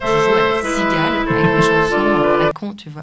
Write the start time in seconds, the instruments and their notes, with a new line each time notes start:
0.00 bassoon A3, clarinet A4, oboe C5, flute E5
0.62 bassoon G#3, clarinet E4, oboe B4
1.25 bassoon A3, oboe A4, flute C5
1.88 bassoon D3, clarinet F4, flute D5
2.22 oboe B4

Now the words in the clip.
Je joue à la cigale avec mes chansons euh, à la con tu vois.